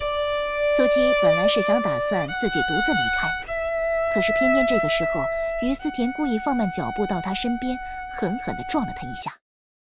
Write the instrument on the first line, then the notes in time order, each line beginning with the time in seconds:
violin
0.00 D5
2.28 F#5
3.47 E5
5.78 F#5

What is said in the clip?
苏七本来是想打算自己独自离开，可是偏偏这个时候，于思田故意放慢脚步到他身边，狠狠的撞了他一下，